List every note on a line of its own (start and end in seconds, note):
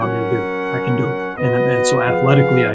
0.00 1.36 F#3
0.00 1.38 C#4
0.00 1.37 A#4
0.00 1.37 F#5
1.36 2.05 B3
1.36 2.74 B3
1.36 2.06 F#4
1.36 2.05 D#5
2.05 2.73 F3
2.05 2.74 G#4
2.05 2.74 F5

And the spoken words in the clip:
want me to do? I can do it. And, and so athletically, I